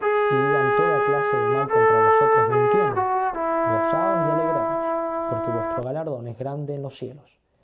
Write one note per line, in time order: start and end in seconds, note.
0.02 1.68 G#4
1.68 2.50 A4
2.50 2.92 G#4
2.95 3.33 F#4
3.33 5.83 E4